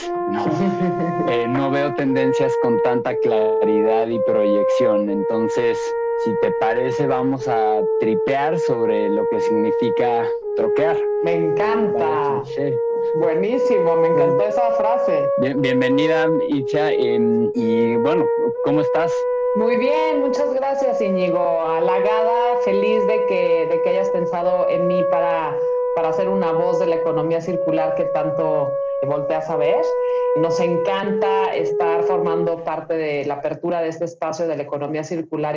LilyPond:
\new Staff \with { instrumentName = "horn" } { \time 4/4 \tempo 4 = 59 f'2 ais'4 a'4 | c''4 ais'2~ ais'16 a'8.~ | a'16 ais'2 gis'4.~ gis'16~ | gis'16 ais'4 b'4 cis''4 b'8.~ |
b'16 gis'4 ais'4 b'4.~ b'16~ | b'16 cis''4 b'2~ b'8. | cis''4 b'2 cis''4~ | cis''4 b'4. a'8 gis'4 | }